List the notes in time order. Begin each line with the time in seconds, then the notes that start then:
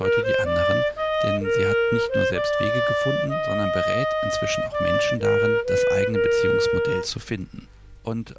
0.00 A#4
0.23 C5
0.45 D5
0.96 D#5
1.40 A#4
2.09 C5
2.34 D5
3.28 D#5
4.71 D5
5.19 A#4
5.65 B4
6.12 A#4